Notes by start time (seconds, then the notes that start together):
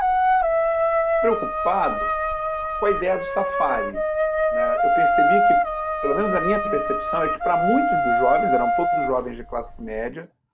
0.00 F#5
0.42 E5
1.29 D#5
3.05 C#5
3.92 D#5
4.77 F5
5.64 D#5
7.39 F5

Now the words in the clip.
preocupado com a ideia do safari. Né? Eu percebi que pelo menos a minha percepção é que para muitos dos jovens, eram todos jovens de classe média,